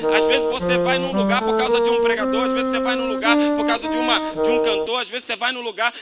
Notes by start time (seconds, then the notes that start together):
0.00 D#3
0.59 F3
1.11 G3
1.38 A3
1.66 A#3
2.17 C4
3.23 D4
3.82 D#4
4.34 D#3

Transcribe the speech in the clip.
Às vezes você vai num lugar por causa de um pregador, às vezes você vai num lugar por causa de, uma, de um cantor, às vezes você vai num lugar,